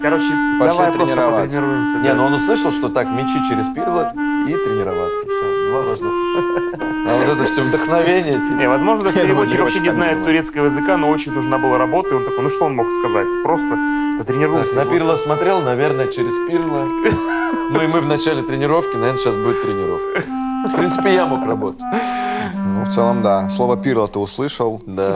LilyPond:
\new Staff \with { instrumentName = "clarinet" } { \time 4/4 \tempo 4 = 80 d'4 e'4 d'2 | c'4 ais8 d'8 g'8 gis'8 g'4 | f'4 dis'2 d'4 | dis'2 d'4 dis'4 |
g'4 f'4 d'4 g'4 | a'4 g'8 f'8 e'2~ | e'4 g'2 c'4~ | c'4 b4 g2 | }